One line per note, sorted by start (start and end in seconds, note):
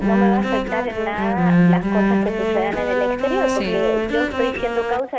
0.00 0.43 G3
0.43 0.66 C4
0.67 0.90 B3
0.90 1.13 A3
1.17 1.36 G3
1.36 1.82 F3
1.82 2.26 G3
2.26 2.72 A3
2.74 3.19 B3
3.19 3.64 C4
3.65 4.09 A3
4.09 4.31 D4
4.31 4.54 C4
4.56 5.00 A#3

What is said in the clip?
no me va a afectar en nada las cosas que sucedan en el exterior, porque yo estoy siendo causa